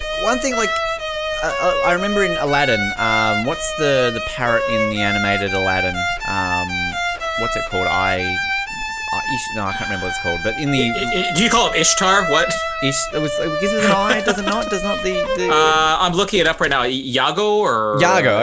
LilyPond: \new Staff \with { instrumentName = "violin" } { \time 4/4 \tempo 4 = 121 dis''4 e''4 dis''4 cis''4 | dis''4 fis''4 f''4 dis''4~ | dis''4 cis''4 f''4 g''4 | f''8 a''4 g''8 f''8 e''4 f''8~ |
f''8 g''4 a''2 g''8~ | g''4. f''2 e''8~ | e''2~ e''8 d''4.~ | d''4 dis''4. d''16 c''16 ais'4 | }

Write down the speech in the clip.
one thing, like. Uh, I remember in Aladdin. Um, what's the the parrot in the animated Aladdin? Um, what's it called? I, I Ish, no, I can't remember what it's called. But in the do you call it Ishtar? What? Ish, it was it begins with an I, does it not? Does not the the Uh, I'm looking it up right now. Iago or Iago?